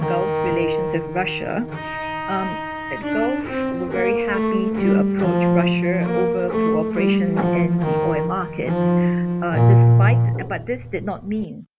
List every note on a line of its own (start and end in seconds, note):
0.00 1.74 D#3
1.74 3.02 D#4
3.02 3.45 D4
3.47 3.91 C4
3.93 4.32 A#3
4.32 4.76 A3
4.77 5.21 G3
5.22 6.06 F3
6.06 6.49 A#3
6.53 6.94 A3
6.94 7.38 G3
7.41 7.82 F3
7.82 8.68 D#3
8.68 9.53 F3
9.53 10.40 A#2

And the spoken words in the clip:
Gulf's relations with Russia, um, the Gulf were very happy to approach Russia over cooperation in the oil markets. Uh, despite, but this did not mean